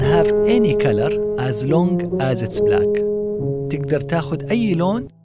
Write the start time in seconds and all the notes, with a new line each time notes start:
0.00 G#3
1.67 F3
2.10 F#3
2.55 G#3
3.39 C#3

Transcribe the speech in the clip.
have any color as long as it's black. تقدر تاخذ أي لون